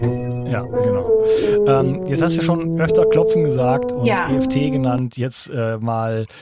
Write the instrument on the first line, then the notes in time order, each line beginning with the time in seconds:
tuba
0.00 B2
0.72 B3
1.04 A3
1.41 G#3
1.78 F#3
2.13 E3
2.86 A3
3.56 B3
4.29 C4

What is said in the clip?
Ja, genau. Ähm, jetzt hast du ja schon öfter Klopfen gesagt und ja. EFT genannt, jetzt äh, mal